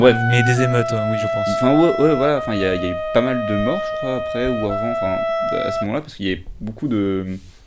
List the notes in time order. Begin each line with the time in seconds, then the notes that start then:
0.00 F#5
0.56 E5
2.33 D#5
4.68 E5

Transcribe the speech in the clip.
bref. Mais des émeutes, euh, oui, je pense. Enfin, ouais, ouais, voilà. Enfin, il y a, il y a eu pas mal de morts, je crois, après ou avant, enfin, à ce moment-là, parce qu'il y avait beaucoup de.